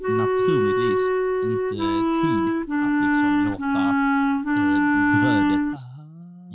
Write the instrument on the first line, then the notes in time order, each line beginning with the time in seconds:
clarinet
0.00 F#4
1.76 E4
2.67 D4
3.57 C#4
4.43 D4